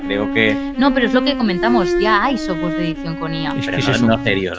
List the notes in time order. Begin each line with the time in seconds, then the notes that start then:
0.00 C#4
0.74 C4
1.45 F4
2.23 D#4
2.94 C#4